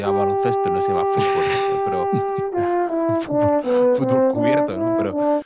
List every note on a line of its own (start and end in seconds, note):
0.02 2.52 G4
2.52 2.88 F4
2.88 3.24 E4
3.28 3.63 D4
3.63 3.99 B3
3.99 4.34 C4
4.34 4.70 D4
4.71 5.07 E4
5.08 5.42 D4